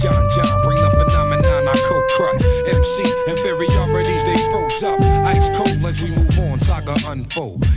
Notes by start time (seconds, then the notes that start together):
0.00 D5
1.42 C5
2.41 B4
3.85 A4
4.80 G4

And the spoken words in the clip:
John John, bring the phenomenon I co crush MC inferiorities they froze up, ice cold as we move on, saga unfold.